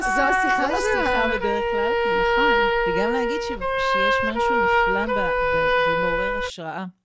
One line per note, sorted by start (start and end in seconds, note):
0.00 0.69 F#4
0.69 1.40 B4
1.40 3.57 A#4
3.60 4.32 C5
4.34 5.07 A#4
5.07 6.50 B4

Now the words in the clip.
זו השיחה שלנו. זו השיחה בדרך כלל. נכון. וגם להגיד ש, שיש משהו נפלא ב, ב, ומעורר השראה